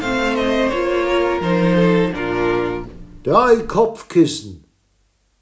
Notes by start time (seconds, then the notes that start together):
0.00 A3 C4 C5 F5
0.35 D#5
0.68 A#3 F4 C#5
1.05 A#4
1.40 F3 D#4 C5
1.75 A4
2.12 A#2 D4 F4 A#4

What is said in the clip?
Angst hatte. Drei Kopfkissen,